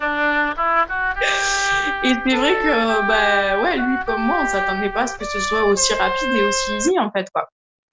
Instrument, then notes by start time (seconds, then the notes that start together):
oboe
0.00 D4
0.56 E4
0.88 F#4
1.14 G4
2.31 A4
2.87 G4
3.76 F#4
4.04 G4
5.19 D5
5.76 C5